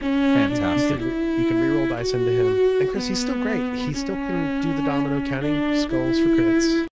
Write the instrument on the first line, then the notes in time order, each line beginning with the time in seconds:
viola
0.01 C#4
0.48 D4
0.98 E4
1.98 F#4
2.94 B3
3.93 C#4
5.41 D4
5.89 E4